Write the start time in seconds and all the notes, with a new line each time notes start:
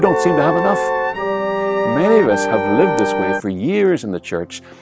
0.00 A3 F#4 C5 A5
1.14 G3 G4 D5 A#5
2.28 D4 A#4 G5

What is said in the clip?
don't seem to have enough. Many of us have lived this way for years in the church,